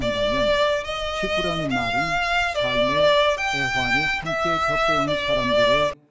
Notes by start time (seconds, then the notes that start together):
0.01 D5
0.83 D#5
1.70 F5
2.54 D5
3.37 G5
4.25 E5
5.07 D5